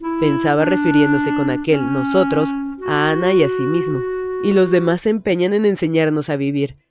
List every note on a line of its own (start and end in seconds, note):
0.00 0.55 E4
0.55 1.66 D4
1.68 2.77 C#4
2.77 4.97 F#4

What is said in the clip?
Pensaba refiriéndose con aquel nosotros a Ana y a sí mismo. Y los demás se empeñan en enseñarnos a vivir.